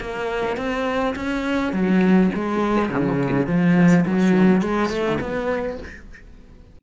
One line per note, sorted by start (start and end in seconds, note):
0.00 0.56 A#3
0.56 1.14 C4
1.15 1.73 C#4
1.73 2.30 F#3
2.34 2.89 G#3
2.89 3.46 C#3
3.46 4.04 F3
4.05 4.61 F#3
4.61 4.89 G#3
4.89 5.18 A3
5.20 5.77 B3